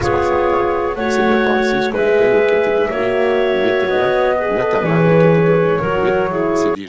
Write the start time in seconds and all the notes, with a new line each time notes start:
0.00 B3 F4 G#4 C#5
0.95 A3 F#4 C#5 F#5
1.92 G#3 G#4 B4 E5
2.90 A#3 F#4 C#5
3.86 B3 D#5
4.37 G#4 B4
4.60 A4
4.82 E3 G#4 C#5
5.80 F#3 F#4 A#4
6.30 E4 G#4